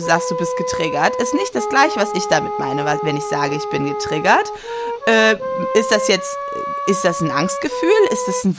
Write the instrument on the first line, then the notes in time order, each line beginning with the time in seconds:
saxophone
0.00 B4
1.51 G#4
4.62 A#4
4.98 C#5
5.38 C5
6.13 C#5
7.67 B4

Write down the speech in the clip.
sagst, du bist getriggert, ist nicht das gleiche, was ich damit meine, wenn ich sage, ich bin getriggert. Äh, ist das jetzt, ist das ein Angstgefühl? Ist das ein